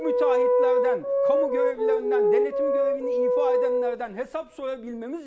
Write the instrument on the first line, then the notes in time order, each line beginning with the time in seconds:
horn
0.00 B4
1.00 C#5
1.48 B4
1.77 A4
2.00 G#4
2.49 C#5
3.00 B4